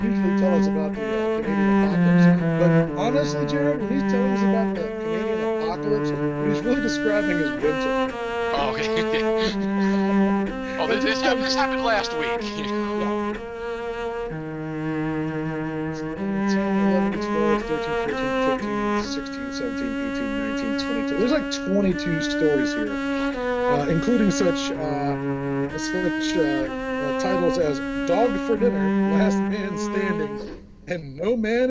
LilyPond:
\new Staff \with { instrumentName = "cello" } { \time 4/4 \tempo 4 = 63 g4 a8 g8 f8 e8 d4 | g4 a4 d4 d'4 | c'8 ais8 a4 g4 c'4~ | c'8 ais8 gis4 ais4 dis4~ |
dis4 g4 gis8 ais8 c'8 gis8 | cis'2. d'4 | cis'8 b8 cis'4 cis4 dis'4 | c'4 cis'4 g4 gis4 | }